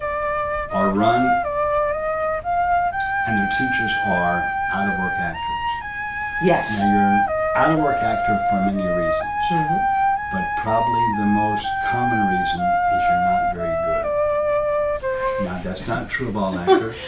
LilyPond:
\new Staff \with { instrumentName = "flute" } { \time 4/4 \tempo 4 = 124 d''4. dis''8 f''4 d''4 | dis''4 f''4 g''2~ | g''2. ais''4 | gis''2 g''4 dis''4 |
f''2 dis''4 gis''4 | g''4 gis''4 ais''4 gis''4 | g''2 f''2 | e''4 d''2 c''4 | }